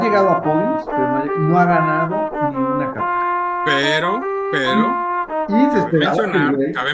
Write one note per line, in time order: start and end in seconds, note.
0.00 0.42 F4
0.43 0.85 D#4
0.90 1.27 D4
1.27 1.69 G4
1.71 2.10 F4
2.10 2.31 D#4
2.33 2.53 D4
2.53 2.95 C4
2.99 3.82 F4
3.82 4.02 D#4
4.02 4.21 F4
4.21 4.63 G4
4.65 5.28 F4
5.29 5.49 D#4
5.49 5.91 D4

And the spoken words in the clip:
llegado a podiums, pero no ha, no ha ganado ni una carrera. Pero, pero, Y se Cabe que mencionar, güey- cabe